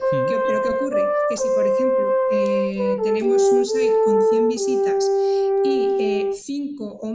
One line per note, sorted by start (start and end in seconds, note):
0.00 0.91 C5
0.91 1.37 D5
1.37 2.75 C5
2.76 2.98 B4
2.98 3.20 A4
3.20 3.66 G4
3.66 4.56 A4
4.56 6.39 G4